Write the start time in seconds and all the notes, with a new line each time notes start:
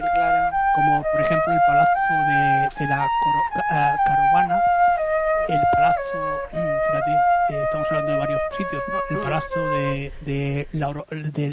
0.00 F5
0.51 G5
1.01 D#5
1.46 F5
1.94 G5
2.75 G#5
2.98 A#5
3.50 G#5
3.97 G5
4.48 F5
4.97 D#5
5.48 F5
5.96 C#5
6.52 D#5
7.01 F5
7.50 D#5
8.50 C#5
9.50 C5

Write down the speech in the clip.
claro. Como por ejemplo el Palazzo de, de la eh, Carovana, el Palazzo, fíjate, eh, estamos hablando de varios sitios, ¿no? El mm. Palazzo de, de,